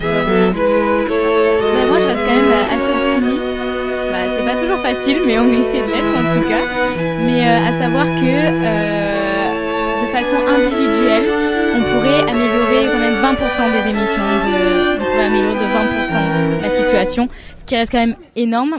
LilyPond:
<<
  \new Staff \with { instrumentName = "violin" } { \time 4/4 \tempo 4 = 112 e''4 b'4 cis''4 dis''4 | e''4 cis''4 dis''2~ | dis''2. e''4 | fis''4 gis''2.~ |
gis''4. a''4. gis''8 fis''8 | e''4 fis''2 e''4 | fis''4 g''4 a''4. g''8 | a''4 g''2 fis''4 | }
  \new Staff \with { instrumentName = "violin" } { \time 4/4 gis'8 a'8 b'4 a'2 | gis'4 fis'2.~ | fis'4 b'2.~ | b'1~ |
b'4 cis''2 b'4 | a'2 d''4 cis''4 | d''2 e''4 d''4 | c''8 b'4. ais'4 b'4 | }
  \new Staff \with { instrumentName = "viola" } { \time 4/4 b4 e'2 fis'4 | b4 cis'4 b2~ | b4 fis'2 e'4~ | e'8 dis'8 e'2.~ |
e'2. d'4 | e'4 d'8 e'8 fis'8 g'8 a'4~ | a'4 b'4 a'8 g'8 f'4 | fis'4 b4 cis'4 dis'4 | }
  \new Staff \with { instrumentName = "cello" } { \time 4/4 e8 fis8 gis4 a4 gis8 fis8 | gis4 ais4 b2~ | b2 a4 gis8 e8 | b4 e2.~ |
e4 a2 b4 | cis'4 d'4 d4 a4 | d'8 cis'8 b4 cis'4 d'4 | dis'4 e'4 e4 b4 | }
>>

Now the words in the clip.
faire aujourd'hui? Ben, moi, je reste quand même euh, assez optimiste. Bah, c'est pas toujours facile, mais on essaie de l'être en tout cas. Mais à savoir que de façon individuelle, on pourrait améliorer quand même 20% des émissions. On pourrait améliorer de 20% la situation, ce qui reste quand même énorme.